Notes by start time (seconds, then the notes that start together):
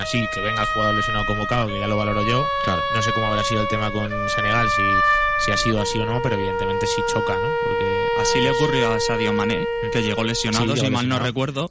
0.00 D#5
1.67 C#5
4.09 D5
5.76 A#4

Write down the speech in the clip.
así, que venga el jugador lesionado convocado, que ya lo valoro yo. Claro. No sé cómo habrá sido el tema con Senegal, si, si ha sido así o no, pero evidentemente sí choca, ¿no? Porque Así le ocurrió a Sadio Mané, que llegó lesionado, Sí, si mal no recuerdo.